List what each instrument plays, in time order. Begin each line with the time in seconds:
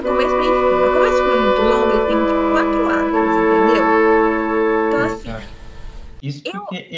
0.00 bassoon B3, clarinet F#4, oboe B4, flute D5
1.55 bassoon A3
2.07 bassoon G#3, clarinet E4
3.11 bassoon A3, oboe A4, flute C#5